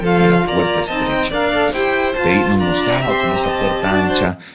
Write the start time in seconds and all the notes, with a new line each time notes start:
0.00 F3 F4 A4 F5
0.46 A#3 D5 A#5
0.86 C4 D#4 D#5 A5
1.09 G5
1.29 D4 A#4 D5 F5
1.52 A4
1.71 E4 G4 C5 G5
2.13 F4 A5
2.59 D4 D5 A#5
2.99 C4 G4 E5
3.09 C6
3.33 A#5
3.42 D#5 A5
3.83 D4 F#4 D5
4.07 C5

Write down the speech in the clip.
y la puerta estrecha. Nos mostraba cómo esa puerta ancha